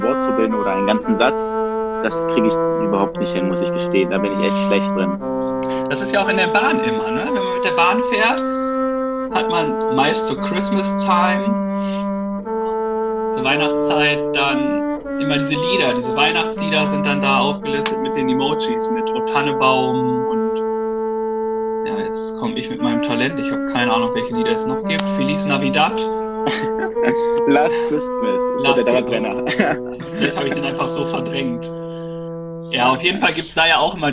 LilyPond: \new Staff \with { instrumentName = "bassoon" } { \time 4/4 \tempo 4 = 58 c'8 b8 a4 e4 f4 | g4 c4 a4 b4 | c'4 a4 g2 | a4 d4 d'8 cis'8 b8 a8 |
g4 a2.~ | a2 d'8 cis'8 b8 a8 | g4 a4 ais4 b4 | b,4 e2. | }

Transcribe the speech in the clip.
Wort zu bilden oder einen ganzen Satz. Das kriege ich überhaupt nicht hin, muss ich gestehen. Da bin ich echt schlecht drin. Das ist ja auch in der Bahn immer, ne? Wenn man mit der Bahn fährt, hat man meist zur Christmas Time, zur Weihnachtszeit dann immer diese Lieder, diese Weihnachtslieder sind dann da aufgelistet mit den Emojis, mit O Tannebaum und ja, jetzt komme ich mit meinem Talent. Ich habe keine Ahnung, welche Lieder es noch gibt. Feliz Navidad. Last Christmas ist Last der Dauerbrenner. Vielleicht habe ich den einfach so verdrängt. Ja, auf jeden Fall gibt's da ja auch immer